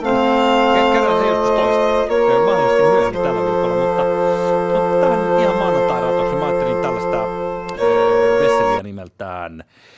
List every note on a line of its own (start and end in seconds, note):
0.00 2.07 A3
0.00 1.05 C4
0.00 2.08 C5
0.00 1.07 F5
1.05 8.79 F4
1.05 2.09 D#5
2.08 3.11 A#3
2.08 3.12 A#4
2.08 3.12 C#5
3.12 7.78 F3
3.12 7.78 A4
3.12 7.77 C5
7.77 8.79 A#3
7.77 8.79 A#4
7.77 8.79 C#5